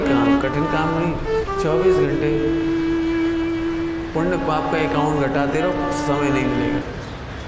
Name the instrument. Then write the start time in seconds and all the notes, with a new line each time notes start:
viola
0.02 C#4
0.40 D4
1.24 A4
1.46 G4
1.67 F#4
2.08 E4
4.13 C#4
5.58 D4